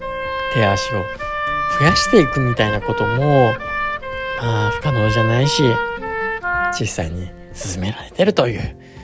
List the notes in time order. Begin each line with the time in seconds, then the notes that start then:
0.00 C5
1.18 D5
2.57 C5
2.80 A#4
3.19 C5
3.59 D5
4.01 C5
4.41 A#4
4.82 C5
5.42 A#4
6.00 A4
6.41 F4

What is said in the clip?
手足を増やしていくみたいなことも、まあ不可能じゃないし、実際に進められてるという